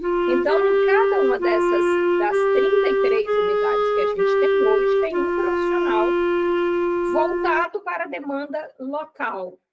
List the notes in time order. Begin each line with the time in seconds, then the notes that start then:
0.00 F4
0.46 G4
1.38 F4
2.28 G4
3.23 G#4
4.16 G4
5.10 F4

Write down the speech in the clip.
Então, em cada uma dessas, das 33 unidades que a gente tem hoje, tem um profissional voltado para a demanda local.